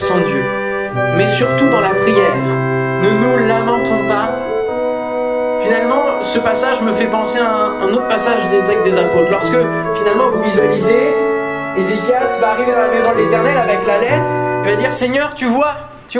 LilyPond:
<<
  \new Staff \with { instrumentName = "trumpet" } { \time 4/4 \tempo 4 = 128 d''2 g''4 e''4 | d''4 c''2. | e''4 fis''2.~ | fis''1~ |
fis''4 dis''2 e''4~ | e''8 d''8 cis''4 d''4 e''4~ | e''2 fis''4 d''4 | cis''2 b'2 | }
  \new Staff \with { instrumentName = "horn" } { \time 4/4 b'2 d''4 c''4 | b'4 g'2.~ | g'4 c''4 b'2~ | b'1~ |
b'1 | a'8 gis'8 a'2.~ | a'2 cis''4 b'4~ | b'4 ais'4 fis'2 | }
  \new Staff \with { instrumentName = "trombone" } { \time 4/4 g'1~ | g'8 f'8 e'2.~ | e'2 dis'2~ | dis'1~ |
dis'4 fis'2 b4 | e'2 a8 b8 cis'4~ | cis'2 fis'2 | g'4 fis'8 e'8 d'2 | }
  \new Staff \with { instrumentName = "tuba" } { \time 4/4 g2 b,4 c8 e8 | g4 c2. | c'4 b8 a8 b2~ | b1~ |
b2~ b8 a8 gis8 fis8 | e4 a8 g8 fis8 d8 a4~ | a2 ais4 b4 | e4 fis4 b,2 | }
>>